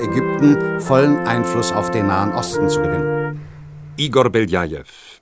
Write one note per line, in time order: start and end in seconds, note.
0.00 0.83 E3
0.00 0.85 G3
0.00 0.84 G4
0.00 0.40 C5
0.40 0.81 A#4
0.83 2.49 F3
0.83 2.49 C4
0.83 3.35 F4
0.83 2.51 A4
2.49 3.35 D3
2.49 3.32 A#3
2.49 3.36 A#4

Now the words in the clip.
Ägypten vollen Einfluss auf den Nahen Osten zu gewinnen. Igor Beljajew,